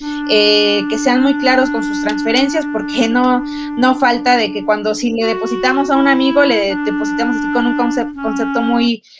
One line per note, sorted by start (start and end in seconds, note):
0.00 5.19 D4
5.19 5.91 F#4
5.91 6.65 E4
6.66 8.14 D4
8.14 8.88 C#4